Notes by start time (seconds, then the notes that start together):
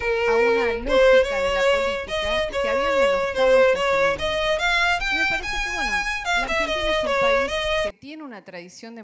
0.00 A#4
0.87 C5
1.23 C#5
2.07 D#5
2.52 C#5
3.34 C5
3.75 C#5
4.18 D#5
4.58 F5
5.00 G5
5.43 G#5
6.24 F5
6.48 E5
6.66 D#5
7.06 C#5
7.48 D#5